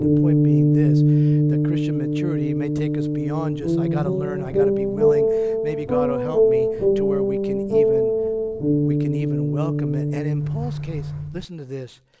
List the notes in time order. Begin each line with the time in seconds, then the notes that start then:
0.00 D3
3.62 E3
4.03 F#3
4.53 G3
4.97 A3
5.88 B3
6.33 A3
6.79 G3
7.69 A3
8.60 D3